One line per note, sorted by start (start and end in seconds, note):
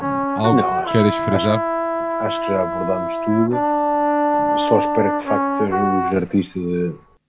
0.00 0.43 C#4
0.43 0.86 F#4
0.86 3.51 E4
3.51 5.24 D4
5.24 5.68 C#4
5.71 6.15 F#4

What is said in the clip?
algo Não, acho, que queiras frisar? Acho, acho que já abordámos tudo. Só espero que de facto sejam os artistas de,